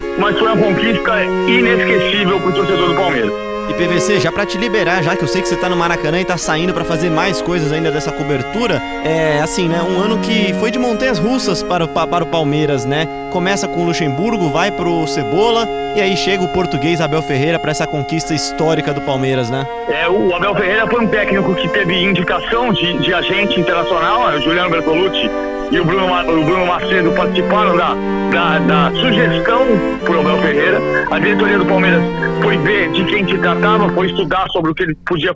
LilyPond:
<<
  \new Staff \with { instrumentName = "violin" } { \time 4/4 \tempo 4 = 56 cis''4. dis''8 f''4 dis''4 | cis''2 dis''4 f''4~ | f''4 dis''2 f''4~ | f''1~ |
f''1~ | f''4 d''2. | dis''4 d''8 c''8 ais'4 c''4 | d''8 c''8 ais'2 a'4 | }
  \new Staff \with { instrumentName = "violin" } { \time 4/4 gis'4 ais'8 c''8 cis''4 c''4 | ais'2 gis'2 | ais'2 gis'2~ | gis'1~ |
gis'2 ais'4 c''4~ | c''4 ais'2 g'4~ | g'4 a'4 g'4. e'8 | a'8 fis'8 d'4 g'8 e'8 f'4 | }
  \new Staff \with { instrumentName = "viola" } { \time 4/4 f'4 fis'4 gis'4. fis'8 | f'2 dis'4 cis'4~ | cis'2 c'4 cis'4~ | cis'1~ |
cis'2. c'4~ | c'4 f'2 d'4 | c'4 a4 d'4 e'8 c'8 | a4 ais4 c'2 | }
  \new Staff \with { instrumentName = "cello" } { \time 4/4 cis'4 fis4 cis4 gis4 | ais2 c'4 cis'4 | ais4 fis4 gis4 cis4~ | cis1~ |
cis4 cis'4 ais4 a4~ | a4 ais2 b4 | c'4 fis4 g8 f8 e8 a8 | fis8 d8 g8 f8 e8 c8 f4 | }
>>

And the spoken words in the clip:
mas foi uma conquista inesquecível para o torcedor do Palmeiras. E PVC, já para te liberar, já que eu sei que você tá no Maracanã e tá saindo para fazer mais coisas ainda dessa cobertura, é assim, né? Um ano que foi de montanhas russas para, o, para o Palmeiras, né? Começa com o Luxemburgo, vai pro Cebola e aí chega o português Abel Ferreira para essa conquista histórica do Palmeiras, né? É, o Abel Ferreira foi um técnico que teve indicação de, de agente internacional, né? o Juliano Bertolucci e o Bruno, o Bruno Macedo participaram da, da, da sugestão por Abel Ferreira. A diretoria do Palmeiras foi ver de quem se tratava, foi estudar sobre o que ele podia